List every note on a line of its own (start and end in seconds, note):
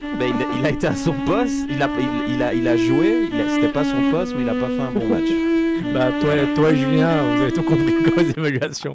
0.01 0.84 D4
0.85 1.68 C#4
1.68 2.50 D4
2.50 3.31 E4
3.31 3.72 D4
3.73 4.15 C#4
4.15 4.98 B3
5.01 5.83 E4
5.83 6.65 D4
6.65 7.07 C4
7.09 7.49 D4
7.49 8.32 E4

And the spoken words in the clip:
ben, il, il a été à son poste. Il a, il, il a, il a joué. C'était pas son poste, mais il a pas fait un bon match. Bah, toi, toi et Julien, vous avez tout compris comme évaluation.